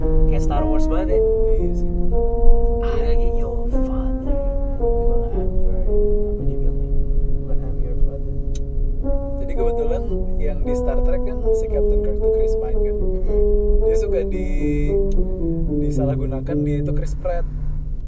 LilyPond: \new Staff \with { instrumentName = "tuba" } { \time 4/4 \tempo 4 = 113 dis4 dis'4 a4 f4 | ais2. c'4 | cis'4 ais4 fis4 gis4 | cis1~ |
cis4 cis'4 ais4 fis4 | b4. a8 gis4 a4 | gis8 fis8 gis4 a8 g8 fis8 d8 | g8 fis8 e8 d8 c4 d4 | }